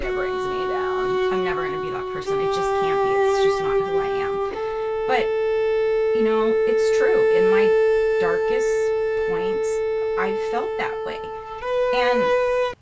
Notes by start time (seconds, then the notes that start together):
0.02 F#4
2.25 G4
4.53 A4
11.61 B4